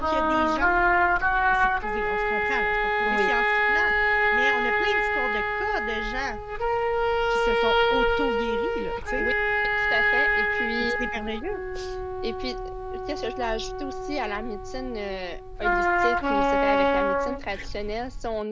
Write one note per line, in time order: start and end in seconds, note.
0.00 0.59 D#4
0.59 1.19 F4
1.20 1.80 F#4
1.82 6.59 G#4
6.59 8.99 A#4
9.05 11.41 G#4
11.41 15.61 F#4
15.61 16.21 F4
16.21 17.41 C#4